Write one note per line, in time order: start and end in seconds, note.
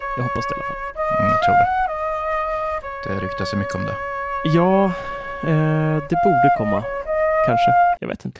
0.00 0.94 C#5
0.95 1.41 D#5
1.41 1.64 F5
1.64 1.87 F#5
1.87 2.80 D#5
2.82 6.10 C#5
6.11 6.56 F5
6.56 6.79 D#5
6.81 7.04 C#5
7.05 7.48 D#5
7.48 7.95 F5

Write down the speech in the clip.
Jag hoppas det i alla fall. Mm, jag tror det. Det ryktas ju mycket om det, Ja, eh, det borde komma. Kanske. Jag vet inte.